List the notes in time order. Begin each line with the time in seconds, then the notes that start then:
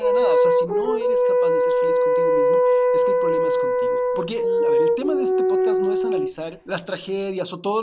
0.00 B4
0.69 G#4
0.84 A4
1.00 B4
4.34 A#4
5.00 F#4